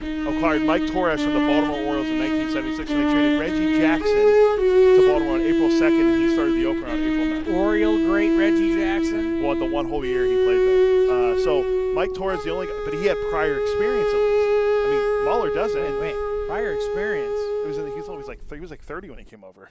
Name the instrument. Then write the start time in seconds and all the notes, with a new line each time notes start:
viola
0.01 D#4
1.16 D4
1.72 D#4
2.87 D4
3.46 D#4
4.00 G#4
4.57 F#4
5.14 E4
6.85 D#4
7.45 E4
10.01 F#4
12.28 G#4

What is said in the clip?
acquired Mike Torres from the Baltimore Orioles in 1976, and they traded Reggie Jackson to Baltimore on April 2nd, and he started the opener on April 9th. Oriole great Reggie Jackson. One the one whole year he played there. Uh, so Mike Torres the only guy, but he had prior experience at least. I mean, Muller doesn't. Wait, wait. Prior experience. It was in the, he's was like he was like 30 when he came over.